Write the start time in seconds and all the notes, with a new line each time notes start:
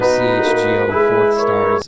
0.00 B3 D#4 F#4 B4
0.45 A#3
0.90 G#3 E4 G#4
1.36 A#4 C#5